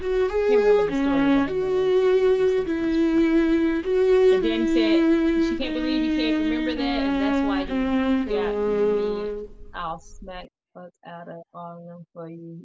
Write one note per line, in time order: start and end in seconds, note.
0.00 0.29 F#4
0.29 0.88 G#4
0.89 1.47 C#4
1.47 2.65 F#4
2.65 3.83 E4
3.84 4.41 F#4
4.41 5.59 E4
5.63 6.76 D#4
6.76 7.64 C#4
7.68 8.26 C4
8.26 9.44 G#3